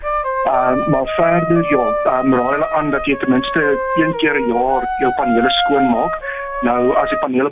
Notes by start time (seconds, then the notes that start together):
0.02 D5
0.23 C5
0.51 D5
1.03 D#5
1.54 D5
2.05 D#5
3.10 C#5
3.61 C5
4.12 A#4
4.68 F#5
5.18 F5
5.93 D#5
6.20 C#5
6.73 D#5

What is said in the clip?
Ehm uh, maar verder ja, ehm um, raai hulle aan dat jy ten minste een keer 'n jaar jou panele skoon maak. Nou as die panele